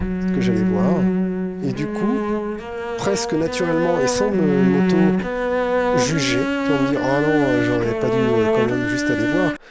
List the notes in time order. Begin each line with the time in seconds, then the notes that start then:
0.00 F#3
1.75 G#3
2.59 A#3
3.46 B3
4.32 F#3
5.22 B3
6.10 C#4
6.94 D4
7.83 A3
8.69 D4